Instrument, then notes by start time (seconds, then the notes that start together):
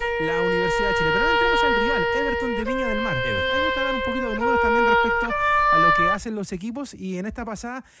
oboe
0.00 A#4
2.65 C5
4.40 A#4
5.29 D5